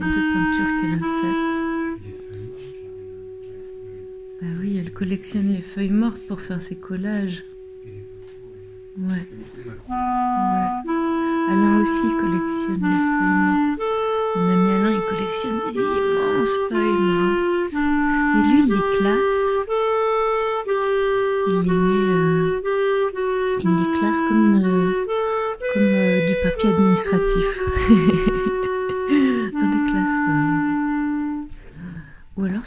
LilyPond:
\new Staff \with { instrumentName = "clarinet" } { \time 4/4 \tempo 4 = 61 dis'4 e'4 fis'2~ | fis'1~ | fis'2 b4 e'4~ | e'4 d'4 a'2 |
g'4 f'4 d'4 g'4 | a'4 g'4 fis'4 g'8 fis'8 | e'4 fis'8 a'8 b'4 a'8 g'8 | fis'2 d'2 | }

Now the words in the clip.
a deux peintures qu'elle a faites. Bah oui, elle collectionne les feuilles mortes pour faire ses collages. Et les photos, ouais. Ouais. Alain aussi collectionne les feuilles mortes. Mon ami Alain, il collectionne des immenses feuilles mortes. Mais lui, il les classe. Il les met. euh, il les classe comme, de- comme euh, du papier administratif. Dans des classeurs. Ou alors